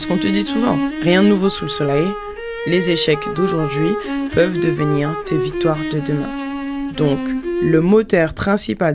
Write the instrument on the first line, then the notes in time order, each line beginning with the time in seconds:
viola
0.00 D#4
0.45 C#4
0.90 D#4
1.43 G#4
2.36 A#4
3.12 G#4
3.35 G4
3.58 G#4
4.04 C#4
4.31 D#4
4.53 F4
4.77 G4
5.04 G#4
5.26 F#4
5.52 F4
5.73 D#4
5.97 C#4
6.94 C4
7.43 F4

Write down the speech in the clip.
ce qu'on te dit souvent. Rien de nouveau sous le soleil. Les échecs d'aujourd'hui peuvent devenir tes victoires de demain. Donc, le moteur principal